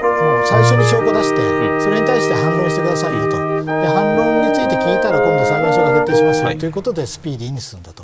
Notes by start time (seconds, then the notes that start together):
0.00 A#3 F4 A#4 D5
0.51 A#2
0.76 G#4
0.97 D#3 G4 D#5
3.19 G4
3.64 D#4 A#4 G5
4.13 D#4
4.35 D4
4.62 C4 C5
4.84 A#3
5.10 G#3 F5
5.57 A#3 D4 A#4
6.06 D#3 A#3 G5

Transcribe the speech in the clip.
うもう最初に証拠出して、うん、それに対して反論してくださいよと。で反論について聞いたら今度は裁判所が決定しますよ、はい、ということでスピーディーに進んだと。